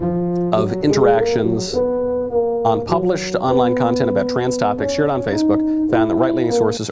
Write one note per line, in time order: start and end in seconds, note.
0.00 0.56 F3
0.56 0.85 F#3
0.89 1.15 G#3
1.15 1.43 A#3
1.43 1.72 F#3
1.73 2.30 B3
2.30 2.87 A#3
2.89 3.46 F#3
3.47 4.77 B3
4.78 5.31 C#4
5.31 5.89 D#4
5.92 6.49 E4
6.49 6.77 A#3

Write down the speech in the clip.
of interactions on published online content about trans topics shared on Facebook found that right leaning sources